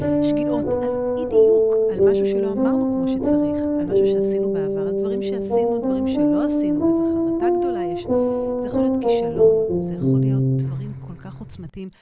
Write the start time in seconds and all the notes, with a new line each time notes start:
0.00 D4
0.65 B3
1.30 A3
1.97 G3
2.55 C4
3.23 D4
3.89 G3
5.50 A#3
5.82 C4
6.14 D4
6.79 E4
7.39 F4
8.08 B3
8.72 C4
9.02 A#3
9.37 A3
9.68 F3
10.00 C3